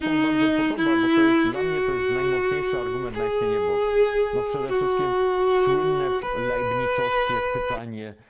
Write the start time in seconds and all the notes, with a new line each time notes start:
0.00 D#4
0.77 E4
1.54 F#4
3.14 G#4
4.69 F#4
6.22 B4